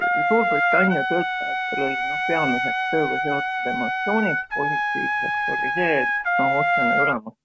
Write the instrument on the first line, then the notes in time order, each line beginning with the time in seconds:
trumpet
0.00 F5
0.89 F#5
4.50 G#5
6.24 F5